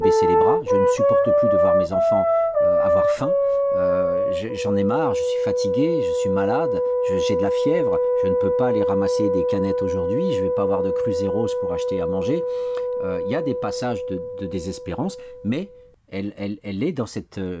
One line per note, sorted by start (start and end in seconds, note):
0.00 0.64 A4
0.66 0.96 B4
0.96 1.24 C#5
1.24 1.88 D5
1.91 2.54 E5
2.54 3.18 D5
3.18 4.46 C#5
4.47 15.94 B4